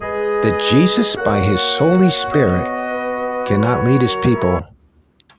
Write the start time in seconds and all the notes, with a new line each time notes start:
0.00 G#3 G#4 B4 D#5
1.15 A#3 F#4 C#5 F#5
2.31 B3 D#5
2.90 B4
3.46 F#3 C#5
4.05 A#4
4.33 E4